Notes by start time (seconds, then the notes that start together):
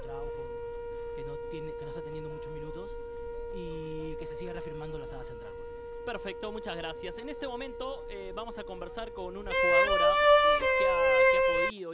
0.00 A#4
9.50 C5
9.87 D5
10.60 C5